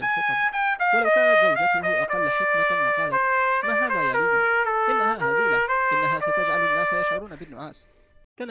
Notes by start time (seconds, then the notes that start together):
0.00 G#5
0.52 G5
0.79 F5
1.04 D#5
1.55 F5
1.82 D#5
2.09 D5
3.12 C5
3.62 D5
3.89 C5
4.13 A#4
4.65 A4
5.20 A#4
5.68 C5
6.20 D5